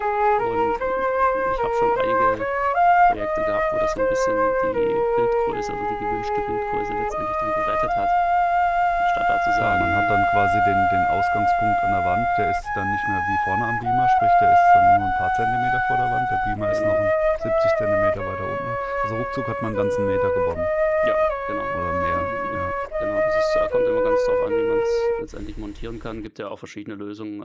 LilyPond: \new Staff \with { instrumentName = "flute" } { \time 4/4 \tempo 4 = 76 gis'8 ais'8 c''4 ais'8 c''8 cis''8 f''8 | dis''4 c''4 ais'4 gis'4~ | gis'4 dis''4 f''2~ | f''1 |
gis''4. fis''8 f''4 fis''4~ | fis''4 dis''4 e''8 dis''8 cis''4~ | cis''4 b'4 dis''4 cis''4~ | cis''4 dis''4 b'4 ais'4 | }